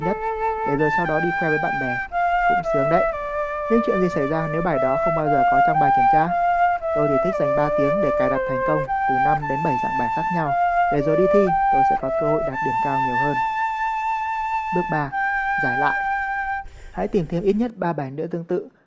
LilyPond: \new Staff \with { instrumentName = "flute" } { \time 4/4 \tempo 4 = 115 a'4. a''8 g''2 | f''4 e''4 d''2~ | d''4 e''4 f''4 g''4 | f''4 e''4 d''2 |
c''4 g''4 a''2 | f''4 d''4 g''4 e''4 | a''1~ | a''4 g''2. | }